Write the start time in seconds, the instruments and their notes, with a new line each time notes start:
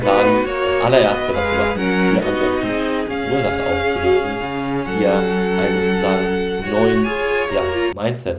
0.01 cello B3, viola D#4, violin F#4 B4
0.45 cello A#3, viola F#4, violin C#5
0.90 cello B3, violin B4 D#5
1.33 cello G#3, viola G#4, violin F5
1.75 cello F#3, viola C#4, violin A#4 F#5
2.20 cello B3, viola D#4, violin F#4 D#5
2.61 cello C4, violin G#4
3.07 viola C#4, cello C#4, violin F5
4.42 cello C#3
4.84 cello F#3, violin A4 F#5
6.62 cello F#4, viola F#4, violin C#5
7.03 cello F4, viola G#4, violin G#5
7.49 cello A#3, viola F#4, violin A#5
7.73 viola F4